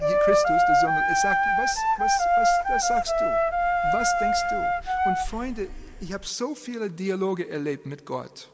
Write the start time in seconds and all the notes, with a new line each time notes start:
0.00 D5
0.44 F5
0.86 G5
1.75 A5
1.99 G5
2.18 F5
2.64 G5
2.82 F5
3.06 E5
3.51 F5
4.83 F#5